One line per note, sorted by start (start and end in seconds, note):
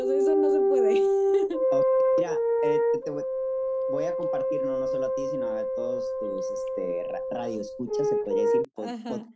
0.00 1.50 G4
1.52 2.26 C5
2.26 3.01 A#4
3.01 7.87 C5
7.87 8.24 G#4
8.29 8.65 A#4